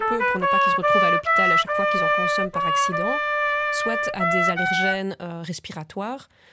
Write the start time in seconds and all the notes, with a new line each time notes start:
0.00 A4
0.19 B4
0.40 C#5
0.81 D5
1.25 E5
1.67 D5
2.53 C#5
2.91 D5
4.18 E5
4.55 F#5